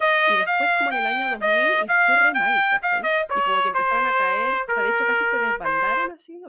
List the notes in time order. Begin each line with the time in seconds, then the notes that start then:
0.00 D#5
0.46 F5
0.91 G5
1.40 D#5
1.87 F5
2.34 G5
2.82 F5
3.02 D#5
3.29 C#5
3.74 C5
4.67 A#4
5.64 C5